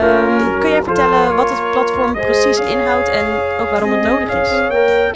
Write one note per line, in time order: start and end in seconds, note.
0.00 0.43 A#3
0.00 0.83 C#4
0.00 0.42 F4
0.00 0.87 A#4
0.42 0.86 F#3
0.42 0.85 A#4
0.87 1.28 F3
0.87 2.15 F4
0.87 1.30 A4
0.87 1.30 C5
1.28 2.14 A#3
1.28 2.15 A#4
1.28 2.13 C#5
2.13 2.58 G#3
2.13 4.74 G#4
2.13 2.56 C5
2.13 2.56 D#5
2.56 3.85 C#4
2.56 3.85 C#5
2.56 3.84 F5
3.84 4.28 C4
3.84 4.27 D#5
4.27 4.50 C#4
4.27 5.13 C#5
4.27 4.70 F5
4.50 4.69 C4
4.69 5.12 A#3
4.69 5.14 A#4
4.69 5.13 G5